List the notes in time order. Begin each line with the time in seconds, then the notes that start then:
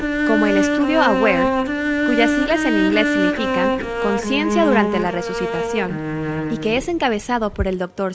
0.00 D4
0.81 C4
1.66 D4
2.51 D#4
2.93 D4
3.36 C4
3.81 A#3
4.22 G#3
5.06 A#3
5.89 D#3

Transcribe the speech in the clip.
como el estudio AWARE, cuyas siglas en inglés significan Conciencia durante la Resucitación, y que es encabezado por el Dr.